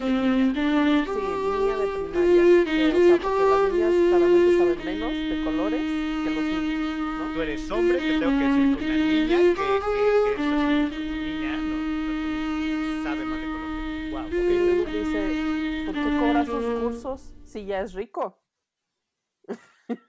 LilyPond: \new Staff \with { instrumentName = "viola" } { \time 4/4 \tempo 4 = 113 c'4 d'4 g'2 | f'4 dis'8 f'8 g'4 f'4~ | f'4 dis'2.~ | dis'2~ dis'8 f'8 dis'8 cis'8~ |
cis'8 dis'4 f'8 g'8 gis'4 d'8~ | d'8 dis'2.~ dis'8~ | dis'2. f'4 | dis'2 d'4 ais4 | }